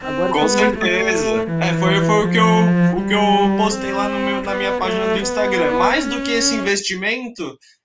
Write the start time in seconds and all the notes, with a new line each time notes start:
0.01 C4
0.36 B3
0.75 A3
1.47 E3
2.23 F3
2.96 G3
3.70 C4
4.45 B3
4.82 A3
5.20 B3
5.94 C#4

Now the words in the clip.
Agora Com certeza. Mundo... É, foi, foi o, que eu, o que eu postei lá no meu, na minha página do Instagram. Mais do que esse investimento,